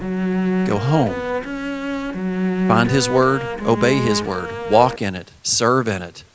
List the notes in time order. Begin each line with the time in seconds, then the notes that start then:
0.00 F#3
0.72 A#3
1.06 B3
1.44 C#4
2.13 F#3
2.87 B3
3.22 A#3
3.59 G#3
4.25 A#3